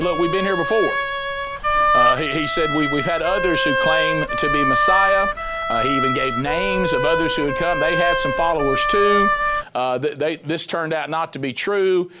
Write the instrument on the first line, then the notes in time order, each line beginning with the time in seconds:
oboe
0.00 C#5
1.63 D5
2.15 E5
3.23 C5
4.28 D5
5.35 E5
6.45 B4
7.47 C5
8.58 D5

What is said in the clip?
Look, we've been here before. Uh, he, he, said, we've, we've had others who claim to be Messiah. Uh, he even gave names of others who had come. They had some followers too. Uh, they, this turned out not to be true.